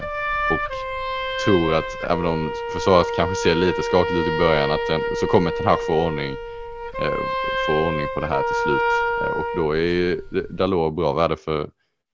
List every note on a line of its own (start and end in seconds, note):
0.00 0.69 D5
0.69 2.07 C5
2.09 6.92 A#4
6.93 8.30 C5
8.30 9.68 A#4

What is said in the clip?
och tror att även om försvaret kanske ser lite skakigt ut i början att den, så kommer Ten Hag få ordning, få ordning på det här till slut och då är Dalot bra värde för